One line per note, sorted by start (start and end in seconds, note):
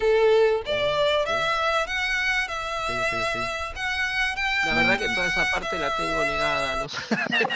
0.00 0.62 A4
0.65 1.25 D5
1.25 1.87 E5
1.87 2.48 F#5
2.48 3.73 E5
3.75 4.36 F#5
4.36 4.97 G5
4.97 5.60 F#5
5.62 6.86 E5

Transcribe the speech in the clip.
Oh, ok. Ok, ok, ok. La verdad que Mm. toda esa parte la tengo negada, no, sé-